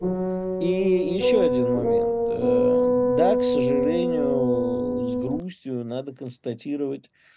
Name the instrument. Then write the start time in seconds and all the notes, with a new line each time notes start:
tuba
0.01 F#3
1.19 B3
1.83 A#3
2.40 B3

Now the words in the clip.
И еще один момент. Э, да, к сожалению, с грустью надо констатировать,